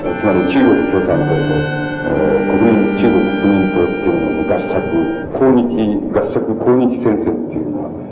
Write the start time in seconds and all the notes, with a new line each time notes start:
0.00 D4 A4 G5
0.56 A#4
1.09 D3 C5 F#5
2.13 G3 A#4 G5